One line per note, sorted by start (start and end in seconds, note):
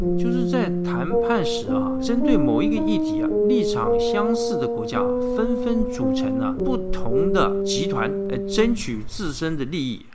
0.00 1.09 F3
1.10 1.64 A#3
1.67 2.20 C4
2.20 2.74 D4
2.76 3.28 D#4
3.28 3.83 G#3
3.83 4.92 A#3
4.93 6.00 B3
6.00 6.55 C4
6.57 7.09 F#3
7.09 8.73 G3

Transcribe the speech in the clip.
就是在谈判时啊，针对某一个议题啊，立场相似的国家纷纷组成了不同的集团，呃，争取自身的利益。